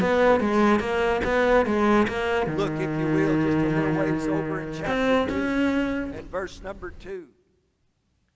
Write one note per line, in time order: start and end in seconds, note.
0.00 0.40 B3
0.40 0.79 G#3
0.79 1.21 A#3
1.24 1.65 B3
1.65 2.07 G#3
2.07 2.46 A#3
2.46 4.84 D#3
4.86 5.28 C4
5.29 6.11 C#4